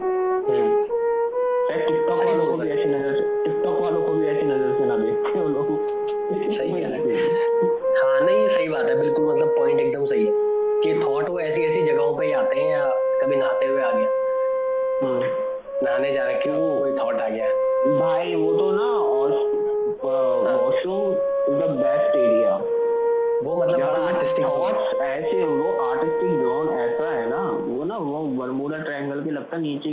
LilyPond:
\new Staff \with { instrumentName = "horn" } { \time 4/4 \tempo 4 = 69 fis'8 gis'8 ais'8 b'8 ais'4 gis'4~ | gis'1 | ais'4 c''4 ais'4. gis'8~ | gis'4 ais'4 c''2~ |
c''2 cis''2 | c''4 gis'2 c''4 | cis''4 d''4 ais'4 c''4~ | c''4 ais'2. | }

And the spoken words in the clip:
हम्म। शायद टिकटॉक वालों को भी ऐसी नज़र से टिकटॉक वालों को भी ऐसी नज़र से ना देखते हो लोग। सही हाँ। नहीं सही बात है। बिल्कुल मतलब पॉइंट एकदम सही है। कि थॉट वो ऐसी ऐसी जगहों पे ही आते हैं या कभी नहाते हुए आ गया। हम्म। नहाने जा रखे हो कोई थॉट आ गया। भाई वो तो ना और। Washroom is the best area वो मतलब बड़ा आर्टिस्टिक ऐसे वो आर्टिस्टिक जोन ऐसा है ना वो ना वो बरमूडा ट्रायंगल की लगता नीचे